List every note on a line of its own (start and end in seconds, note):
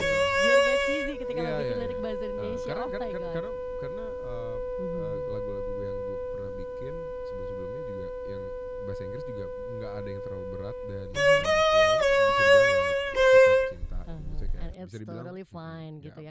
0.00 1.12 C#5
1.12 11.12 B4
11.15 11.43 C#5
11.44 12.00 D#5
12.00 13.14 C#5
13.15 13.72 C5